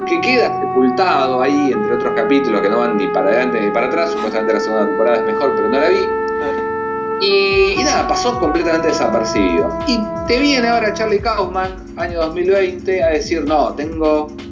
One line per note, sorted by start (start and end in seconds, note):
0.00 1.72 F#4
1.72 4.29 G#4
4.29 7.29 A4
7.29 7.71 G4
7.75 8.59 F#4
8.59 11.17 E4